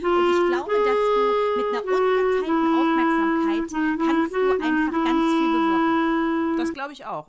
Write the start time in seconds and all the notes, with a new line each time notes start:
0.00 F4
0.66 G#4
1.83 F#4
2.44 E4
3.70 D#4
3.96 E4
4.30 F#4
4.58 D#4
4.90 E4